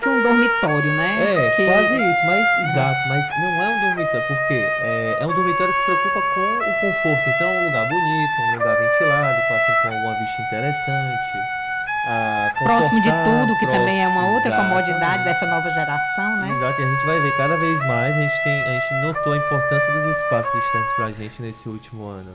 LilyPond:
\new Staff \with { instrumentName = "trumpet" } { \time 4/4 \tempo 4 = 91 ais'4 cis''4 dis''4 f''4 | fis''4 gis''4 dis''2 | cis''2 e''2 | a''4 d''4 e''4 fis''4~ |
fis''2 gis''4 a''4~ | a''2 fis''2~ | fis''4 cis''2 e''4~ | e''4 d''2 cis''4 | }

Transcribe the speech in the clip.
que um dormitório, né? É, que... quase isso, mas uhum. exato, mas não é um dormitório, porque é, é, um dormitório que se preocupa com o conforto. Então é um lugar bonito, um lugar ventilado, quase com alguma vista interessante. Próximo de tudo, que também é uma outra exatamente. comodidade dessa nova geração, né? Exato, e a gente vai ver cada vez mais, a gente, tem, a gente notou a importância dos espaços externos para a gente nesse último ano,